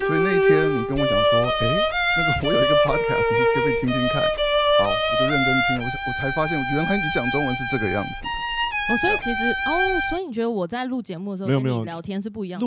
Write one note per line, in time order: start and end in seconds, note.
0.00 0.96 G4
0.97 1.44 D5
1.44 1.91 D#5
1.91 2.40 F5
2.43 2.88 D5
2.88 3.84 A#4
3.87 4.35 D#5
4.37 4.85 D5
4.85 5.29 D#5
5.29 5.77 F5
5.80 8.21 G5
8.23 8.71 A#5
8.71 9.20 G#5
9.21 10.18 G5